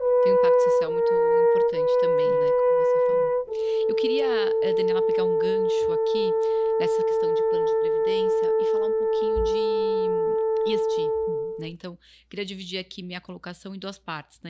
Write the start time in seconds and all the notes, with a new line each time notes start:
0.00 B4
0.86 A#4
1.73 B4
3.47 A4